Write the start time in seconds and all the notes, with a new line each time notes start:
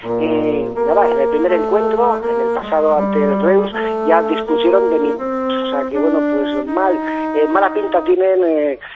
0.03 A#2
0.74 A#3
1.46 A3
2.21 A#3
2.61 G#3
2.96 G3
3.71 A3
4.46 A#3
5.17 C4
5.93 D4
6.66 D#4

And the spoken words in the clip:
eh, nada, en el primer encuentro, en el pasado ante el Reus, ya dispusieron de minutos. O sea que, bueno, pues mal, eh, mala pinta tienen eh,